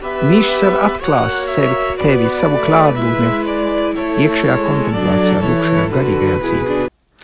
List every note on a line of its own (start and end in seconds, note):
0.00 0.99 B3
0.00 0.98 G4
0.00 0.99 B4
0.00 1.01 E5
0.99 1.98 A#3
0.99 2.96 F#4
0.99 1.97 C#5
0.99 1.47 F#5
1.47 1.96 E5
1.97 2.45 B3
1.97 3.94 B4
1.97 2.95 D5
2.45 2.94 A3
2.95 3.94 G#3
2.95 4.93 E4
2.95 3.44 E5
3.45 3.94 D5
3.94 4.46 A3
3.94 6.40 A4
3.94 4.92 C#5
4.46 4.93 G#3
4.92 5.40 F#3
4.92 5.41 D4
4.92 5.40 D5
5.40 5.90 E3
5.40 5.90 E4
5.40 5.89 C#5
5.90 6.39 D3
5.90 6.40 F#4
5.90 6.88 B4
6.40 6.88 B2
6.40 6.66 E4
6.40 6.88 G#4
6.67 6.88 D4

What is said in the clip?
Viņš sev atklās sevi, tevi, savu klātbūtni, iekšējā kontemplācijā, lūkšanā, garīgajā dzīvē.